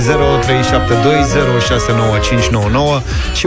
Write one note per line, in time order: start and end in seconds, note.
0.00 0.44 A#3
0.00 0.21 F#4
0.00 0.44 C#5
0.00 0.88 F#5
0.26 0.46 F4
0.45 0.86 C4
0.45 0.84 D#4
0.45 1.08 D#5
0.84 1.28 C#4
0.84 1.05 F4
0.84 1.26 F5
1.09 1.28 G#4
1.09 2.11 C#5
1.26 1.68 F#3
1.26 1.69 A#4
1.26 2.51 D#5
1.68 2.10 G#3
1.68 2.32 G#4
2.10 2.51 G#2
2.10 2.51 C5
2.32 2.51 F#4